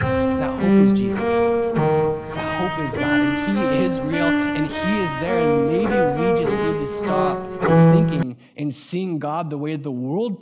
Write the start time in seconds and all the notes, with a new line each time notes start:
0.01 C4
0.58 G3
1.18 A#3
1.76 D#3
2.35 D#4
2.97 D4
3.55 C4
4.12 D4
4.71 D#4
5.26 A#3
5.89 B3
6.16 A#3
6.48 G#3
7.05 F#3
7.67 E3